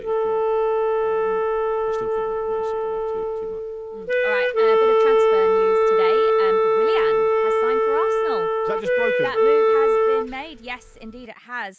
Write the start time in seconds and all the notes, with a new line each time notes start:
0.00 A4
4.07 B4
4.53 A4
8.84 B4
9.33 A4